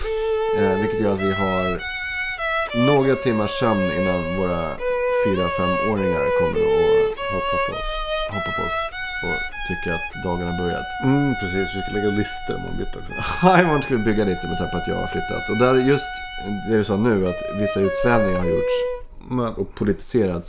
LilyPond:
\new Staff \with { instrumentName = "violin" } { \time 4/4 \tempo 4 = 101 a'2 e''4 fis''4 | e''8 d''8 cis''2. | b'4 cis''4 b'4 a'4 | cis''4 dis''4 e''4 fis''4 |
gis''4 fis''2.~ | fis''2 gis''4. fis''8~ | fis''1~ | fis''4 dis''4 cis''4 b'4 | }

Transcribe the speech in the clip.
Eh, vilket gör att vi har några timmars sömn innan våra 4-5-åringar kommer att hoppa på oss. Hoppa på oss. Och tycka att dagen har börjat. Mm, precis. Vi ska lägga listor imorgon bitti också. Ja, imorgon ska vi bygga lite med tanke på att jag har flyttat. Och där just det du sa nu att vissa utsvävningar har gjorts. Men... Och politiserat.